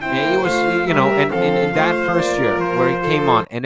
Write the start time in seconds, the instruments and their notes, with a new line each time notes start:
0.00 double bass C4, horn E4, violin C5, trumpet G5
0.21 double bass A#3
0.44 double bass A3, horn F4, trumpet F5
0.86 double bass G3, horn G4, violin A#4, trumpet E5
1.28 double bass F3, horn C4, violin A4, trumpet F5
1.72 double bass A3, horn F4, violin C5
2.17 double bass A#3, trumpet D5
2.35 violin A#4
2.57 double bass F3, trumpet C5
3.02 violin A4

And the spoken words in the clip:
He was you know, and in in that first year where he came on, and